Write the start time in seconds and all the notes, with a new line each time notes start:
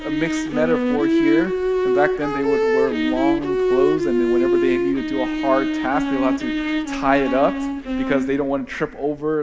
0.00 D#4
0.52 B3
0.98 E4
1.45 F#4
2.22 G#4
2.43 A4
2.91 D#4
3.15 E4
3.43 F#4
3.98 F4
4.96 D#4
5.89 C#4
6.40 D#4
6.85 C#4
7.84 C4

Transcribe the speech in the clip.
a mixed metaphor here. And back then, they would wear long clothes, and whenever they need to do a hard task, they would have to tie it up because they don't want to trip over